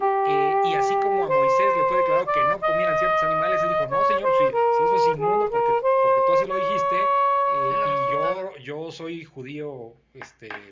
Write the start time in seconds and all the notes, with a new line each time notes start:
0.00 G4
1.27 C5
2.25 D5
2.61 D#5
3.88 C#5
4.22 C5
4.51 A#4
5.17 G#4
5.50 A#4
5.81 C5
6.48 C#5